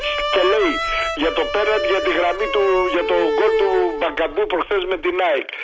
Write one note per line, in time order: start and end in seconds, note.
0.00 0.59 D5
0.59 1.18 E5
1.19 2.38 D5
2.38 2.97 C#5
2.97 4.16 A4